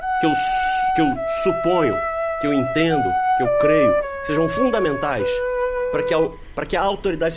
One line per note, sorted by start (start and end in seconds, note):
0.00 1.14 F#5
1.15 2.86 E5
2.87 3.44 F#5
3.44 4.01 D5
4.01 5.16 C#5
5.17 6.31 B4